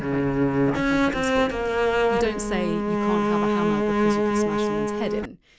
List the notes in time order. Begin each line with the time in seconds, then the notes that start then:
0.00 C#3
0.74 C#4
1.12 C4
1.50 A#3
2.24 G#3